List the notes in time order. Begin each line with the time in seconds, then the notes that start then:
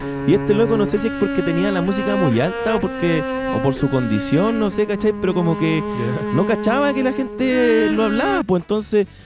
0.00 C#3
0.95 C#4
1.87 C4
2.34 A#3
2.81 C4
3.78 C#4
4.70 G#3
7.49 D#4
7.95 C#4